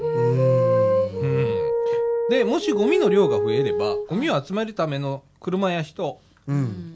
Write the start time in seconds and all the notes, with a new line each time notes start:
0.00 A#4
0.35 C5
1.12 A#4
2.59 G#4